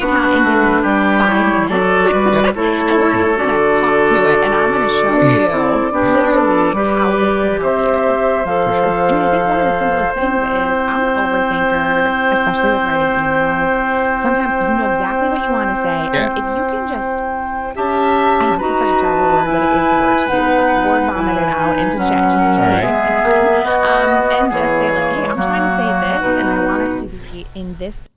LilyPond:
<<
  \new Staff \with { instrumentName = "flute" } { \time 4/4 \tempo 4 = 71 b'4. cis''8 d''4 cis''4 | d''1~ | d''4 e''4 f''2 | g''1~ |
g''1~ | g''4 a''4 ais''8 a''8 gis''4 | fis''4 gis''4 fis''4 e''4 | dis''4 cis''2 b'4 | }
  \new Staff \with { instrumentName = "oboe" } { \time 4/4 fis'4 g'4 a'8 b'8 a'4~ | a'2. g'8 a'8 | b'4 c''2.~ | c''1~ |
c''1~ | c''4 e''4 b'2~ | b'2~ b'8 ais'8 gis'4 | fis'4 gis'4 fis'2 | }
  \new Staff \with { instrumentName = "clarinet" } { \time 4/4 d'4. e'8 fis'4 e'4 | fis'2~ fis'8 e'8 d'4 | g'2 a'2 | e'1~ |
e'1~ | e'4 g'4 fis'4 e'4 | dis'4 e'8 dis'8 cis'4 b4~ | b4. ais16 gis16 ais4 dis'4 | }
  \new Staff \with { instrumentName = "bassoon" } { \time 4/4 b8 a8 g4 fis8 g8 a4 | d2 d'8 c'8 b4 | g4 c'4 f2 | c'1~ |
c'1~ | c'4 cis'4 dis'4 e'4 | b4 e4 fis4 gis8 ais8 | b4 e4 fis4 b,4 | }
>>